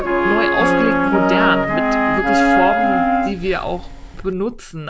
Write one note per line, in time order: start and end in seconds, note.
0.00 0.57 C#3
0.00 0.57 F4
0.00 1.11 G#4
0.00 1.10 C#5
0.57 1.11 F3
0.57 1.67 C#4
1.10 1.66 F#3
1.10 1.66 A#4
1.10 2.20 D#5
1.67 2.22 G#3
1.67 2.20 C4
1.67 3.33 G#4
2.20 3.32 C#3
2.20 2.75 C#4
2.20 3.33 F5
2.78 3.33 C4